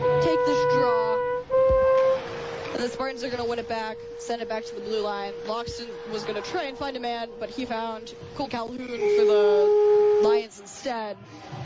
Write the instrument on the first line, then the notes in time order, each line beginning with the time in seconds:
horn
0.00 B4
1.49 C5
2.20 A#4
8.98 G#4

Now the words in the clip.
take this draw. And the Spartans are going to win it back, send it back to the blue line. Loxton was going to try and find a man, but he found Cole Calhoun for the Lions instead.